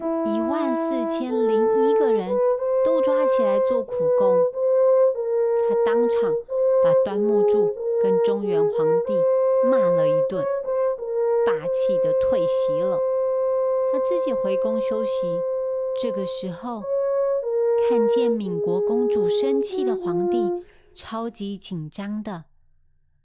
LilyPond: \new Staff \with { instrumentName = "horn" } { \time 4/4 \tempo 4 = 93 e'2 a'4. b'8 | c''2 b'4 c''4 | ais'2 c''4 gis'4 | ais'4 gis'8 ais'8 c''2 |
cis''8 c''8 ais'4 c''2~ | c''1~ | c''2 cis''4 ais'4~ | ais'8 gis'2 fis'8 f'4 | }